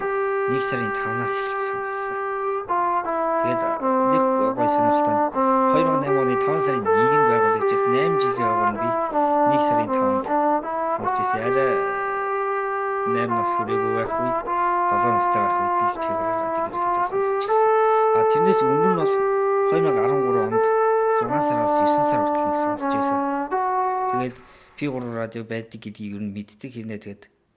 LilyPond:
\new Staff \with { instrumentName = "trombone" } { \time 4/4 \tempo 4 = 79 g'2.~ g'8 f'8 | e'4 c'4 d'4 c'4 | g'4 a'4 g'4 f'8 e'8 | d'4 c'8 d'8 e'8 fis'8 g'4~ |
g'4. f'8 g'8 e'8 f'4~ | f'4 e'4 f'8 g'8 a'4~ | a'4 g'2 a'4 | d'2 cis'4 fis'4 | }